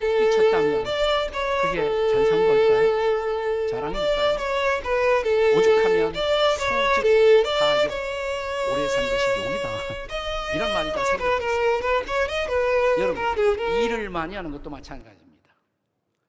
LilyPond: \new Staff \with { instrumentName = "violin" } { \time 4/4 \tempo 4 = 137 a'2 d''4 cis''4 | a'1~ | a'4 d''4 cis''4 b'4 | a'2 d''4 cis''4 |
a'4 d''4 cis''2~ | cis''2. dis''4~ | dis''4 cis''8 b'8 ais'4 b'8 cis''8 | dis''8 b'4. ais'8 gis'8 ais'4 | }